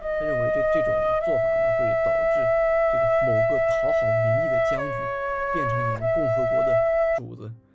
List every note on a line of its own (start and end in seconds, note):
0.00 1.20 D#5
1.20 4.77 E5
4.77 5.97 C#5
5.99 7.18 E5